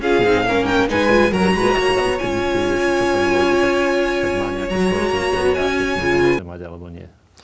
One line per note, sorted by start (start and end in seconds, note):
0.00 0.22 C#4
0.00 0.24 F4
0.00 0.45 G#4
0.00 0.65 F5
0.24 0.45 C4
0.24 0.46 D#4
0.45 0.89 A#3
0.45 0.88 C#4
0.45 0.89 A#4
0.65 0.86 G5
0.88 1.32 G#3
0.88 1.09 D#4
0.88 1.31 B4
0.88 1.33 G#5
1.09 1.31 F4
1.31 1.53 F#3
1.31 2.19 F#4
1.31 1.53 A#4
1.31 2.18 A#5
1.53 1.75 G#3
1.53 1.77 B4
1.77 1.97 A#3
1.77 6.22 C#5
1.97 2.19 B3
2.18 4.69 C#4
2.18 4.69 F4
2.18 4.68 G#5
4.69 4.91 F#3
4.69 6.00 F#4
4.69 5.54 A#5
4.91 5.10 G#3
5.10 5.31 A#3
5.35 5.56 B3
5.54 5.98 C#4
5.54 6.39 G#5
5.98 6.39 C#3
5.98 6.39 F4
6.22 6.39 B4